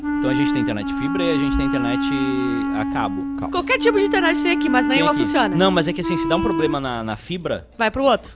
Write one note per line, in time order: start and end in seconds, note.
0.00 0.75 D4
0.77 3.75 C#4
3.75 6.00 D4
6.00 6.75 E4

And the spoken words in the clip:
Então a gente tem internet fibra e a gente tem internet a cabo. Qualquer tipo de internet tem aqui, mas nenhuma aqui. funciona. Não, mas é que assim, se dá um problema na, na fibra, Vai pro outro.